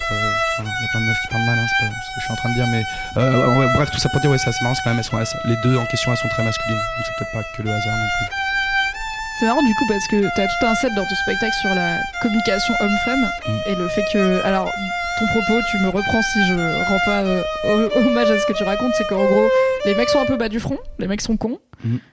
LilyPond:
\new Staff \with { instrumentName = "violin" } { \time 4/4 \tempo 4 = 94 e''4 fis''4 g''4 fis''4~ | fis''4 e''4 fis''2 | e''1 | f''4 g''4 a''2 |
f''4 g''2 f''4~ | f''4 dis''2 f''4~ | f''4 g''4 f''4 dis''4 | d''4 dis''4 c''4 d''4 | }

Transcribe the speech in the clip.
euh, Enfin, il y a plein de meufs qui parlent mal, hein, c'est pas ce que je suis en train de dire, mais euh, ouais, bref, tout ça pour dire, ouais, c'est assez marrant, c'est quand même, elles sont, elles- les deux en question, elles sont très masculines, donc c'est peut-être pas que le hasard non plus. C'est marrant du coup parce que t'as tout un set dans ton spectacle sur la communication homme-femme Mm. et le fait que alors ton propos, tu me reprends si je rends pas euh, ho- hommage à ce que tu racontes, c'est qu'en gros les mecs sont un peu bas du front, les mecs sont cons Mhm.